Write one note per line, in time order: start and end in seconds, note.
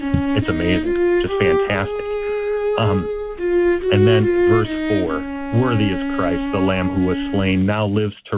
0.00 0.42 C#4
0.42 0.84 D#4
0.84 1.26 F4
1.28 1.68 G4
1.68 3.37 G#4
3.38 3.80 F4
3.81 4.22 F#4
4.22 4.64 F4
4.64 5.06 D#4
5.07 7.60 C#4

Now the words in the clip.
It's amazing, just fantastic. Um, and then verse 4 Worthy is Christ, the Lamb who was slain, now lives to